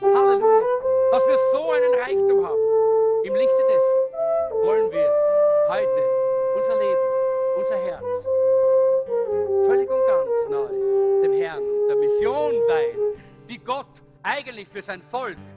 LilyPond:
\new Staff \with { instrumentName = "horn" } { \time 4/4 \tempo 4 = 146 g'4 a'8 b'8 c''2 | b'4 g'4 a'2 | c''2 e''4 a'4 | d''2 c''2~ |
c''2.~ c''8 b'8 | c''2 ais'8 gis'8 g'4 | c''4 ais'8 gis'8 g'2 | gis'2 ais'4. gis'8 | }